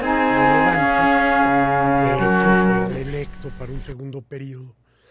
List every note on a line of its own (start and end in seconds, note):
0.00 0.72 C4
0.00 0.73 D#4
0.00 2.18 G#4
0.00 0.73 G#5
0.73 2.91 C#4
0.73 1.45 C#4
0.73 2.18 F5
1.45 2.17 C#3
2.18 2.91 F#3
2.18 2.91 F#4
2.18 2.92 A#4